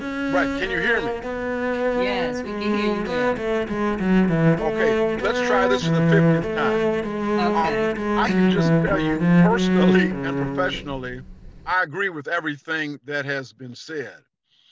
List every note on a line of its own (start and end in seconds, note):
0.00 0.61 C#4
0.63 1.22 A#3
1.22 2.44 B3
2.44 3.06 G#3
3.06 3.36 B3
3.37 3.67 A3
3.68 3.98 G#3
3.99 4.28 F#3
4.28 4.58 E3
4.58 5.19 A3
5.20 5.81 B3
5.81 6.42 E3
6.42 7.03 A3
7.03 7.64 G#3
7.65 7.96 A3
7.96 8.27 G#3
8.28 8.55 F#3
8.55 8.86 E3
8.90 9.19 D#3
9.19 9.50 F3
9.50 10.11 F#3
10.11 10.73 C#3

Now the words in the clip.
right? Can you hear me? Yes, we can hear you well. okay, let's try this for the fiftieth time. Okay. Um, I can just tell you personally and professionally, I agree with everything that has been said.